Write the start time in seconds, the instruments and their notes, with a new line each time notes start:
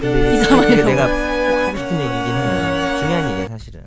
0.00 cello D4, viola D4, violin A4 F#5
0.88 cello B3, violin B4 G#5
1.73 cello A#3, viola C#4, violin C#5 F#5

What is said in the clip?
근데 이게 기사만 읽어. 내가 꼭 하고 싶은 얘기긴 해요. 음. 중요한 얘기야 사실은.